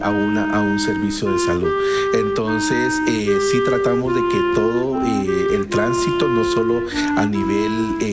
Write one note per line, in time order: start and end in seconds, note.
0.00 1.21 D#4
1.22 1.60 F4
1.60 2.41 G4
2.43 3.23 D#4
3.23 4.04 G4
4.04 4.85 F4
4.88 5.24 C4
5.24 5.65 G4
5.69 6.90 F4
6.90 7.30 D4
7.30 8.10 E4